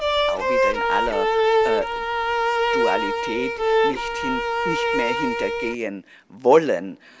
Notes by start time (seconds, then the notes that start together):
0.00 D5
0.40 C5
0.74 A#4
1.11 A4
1.81 A#4
3.57 A4
3.95 A#4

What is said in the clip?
auch wieder in aller äh, Dualität nicht, hin, nicht mehr hintergehen wollen.